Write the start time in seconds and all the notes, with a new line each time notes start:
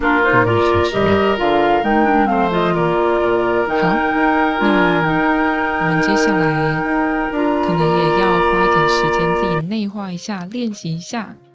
0.00 A#3 D4 F4 A#4
0.23 D#4 C5
0.45 F4 A#4 D5
0.91 G3 G4 D#5
1.37 D3 F4 F5
1.81 D#3 D#4 G5
2.04 D4
2.25 A3 C4 C5 F5
2.50 F4 D#5
2.74 A#3 A#4 D5
3.21 A#2
3.66 D#3 D#4 G5
4.14 D#4
4.57 D4 F4 G#5
5.03 D#4 G5
5.94 D#3
6.83 D#4
7.31 D4 F4 A#5
7.77 A#3 D5